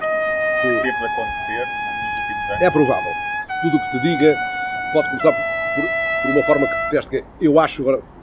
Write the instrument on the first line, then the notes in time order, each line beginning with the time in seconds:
trumpet
0.00 D#5
0.83 G#5
3.48 F#5
5.19 E5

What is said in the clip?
que, se, que hum. teve de acontecer né, nos últimos anos? É provável. Tudo o que te diga pode começar por, por uma forma que deteste, que eu acho, agora